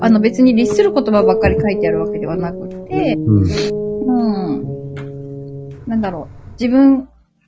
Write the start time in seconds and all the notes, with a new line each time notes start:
0.00 F#3
0.57 G#3
1.17 A3
1.71 G#3
2.31 F#3
2.92 D#3
3.48 G#3
4.62 C#3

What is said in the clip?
あの別に律する言葉ばっかり書いてあるわけではなくて、うん。うん。なんだろう。自分、